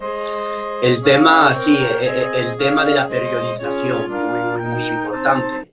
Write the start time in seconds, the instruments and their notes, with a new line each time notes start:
0.00 bassoon G#3, clarinet G#4 D#5, saxophone C5
0.99 bassoon C#4, saxophone C#5, clarinet F5
1.51 bassoon C4, clarinet A#4 G5
1.79 bassoon A#3
2.03 bassoon C4, clarinet G#4 G#5, saxophone D#5
2.56 bassoon C#4, saxophone C#5, clarinet F5
3.07 bassoon G#3, saxophone C5, clarinet D#5
3.58 bassoon C#4, clarinet F4 C#5, saxophone G#4
4.07 bassoon D4, saxophone A#4, clarinet F5
4.57 bassoon D#4, clarinet D#4 G5
5.09 bassoon C4, saxophone C5, clarinet A5